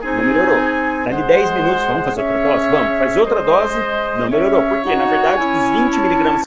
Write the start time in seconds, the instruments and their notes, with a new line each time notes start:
0.00 bassoon C4, clarinet D#4, oboe G#4, flute G#5
1.09 bassoon G#3, clarinet G#4, oboe C5, flute F#5
2.14 bassoon C#4, oboe C#5, flute E5
3.23 bassoon G#3, oboe C5, flute D#5
4.30 bassoon C#4, oboe C#5, flute E5
4.83 bassoon D#4, clarinet F#4, flute F#5
5.35 bassoon C#4, clarinet E4, flute G#5
5.91 flute A5